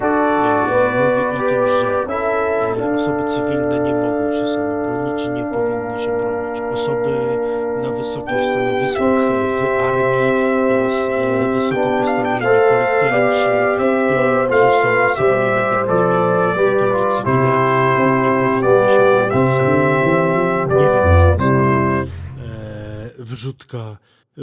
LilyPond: <<
  \new Staff \with { instrumentName = "trumpet" } { \time 4/4 \tempo 4 = 87 d''2. e''4 | f''1~ | f''1 | g''4 e''2.~ |
e''4 g''8 f''16 g''16 f''2 | e''4 f''4 e''4 d''4~ | d''4 c''2 d''4 | e''2 d''4 c''4 | }
  \new Staff \with { instrumentName = "horn" } { \time 4/4 a'4 b'2 a'4~ | a'1 | ais'1 | g'1~ |
g'2 c''4 d''4 | c''4. b'8 c''2 | b'4 g'2.~ | g'2~ g'8 f'8 e'4 | }
  \new Staff \with { instrumentName = "trombone" } { \time 4/4 fis'2 g'4 e'4 | d'1~ | d'1~ | d'4 c'2.~ |
c'4 d'4 a'4 g'4~ | g'4 f'4 g'4 a'4 | g'8 f'8 e'2 b4 | c'2 b4 g4 | }
  \new Staff \with { instrumentName = "tuba" } { \time 4/4 d'4 b2 cis'4 | d'1 | ais1 | b4 c'2.~ |
c'4 b4 a4 b4 | c'8 b8 a4 g4 f4 | g4 c4 c'4 g4 | c8 d8 e8 f8 g8 f,8 c4 | }
>>